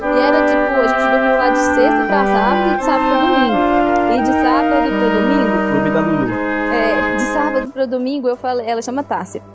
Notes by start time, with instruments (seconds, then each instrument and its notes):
0.00 bassoon B3, clarinet D4, oboe G4, flute D5
0.69 clarinet C4, bassoon C4, flute E5
1.39 bassoon B3, clarinet D4, flute G5
1.74 bassoon A3
2.07 bassoon G3, clarinet G4, oboe B4
2.45 clarinet F4
2.77 bassoon C4, clarinet D#4, oboe C5, flute A5
3.14 flute G5
3.48 bassoon D4, clarinet F4, flute F5
3.84 oboe A#4
4.17 clarinet D#4, bassoon D#4, flute G5
4.51 flute F5
4.87 bassoon G3, flute D#5
6.26 bassoon G#3, oboe G#4, flute C5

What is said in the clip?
E era tipo, a gente dormiu lá de sexta pra sábado e de sábado pra domingo. E de sábado pro domingo, Clube da Lulu. É, de sábado pro domingo, eu falei, ela chama Tássia.